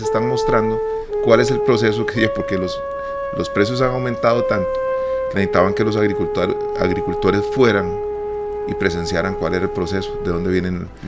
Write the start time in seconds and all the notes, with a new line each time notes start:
0.01 A4
1.08 G#4
2.15 C#5
4.29 C5
5.36 G#4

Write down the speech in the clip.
están mostrando cuál es el proceso que porque los, los precios han aumentado tanto que necesitaban que los agricultores, agricultores fueran y presenciaran cuál era el proceso, de dónde viene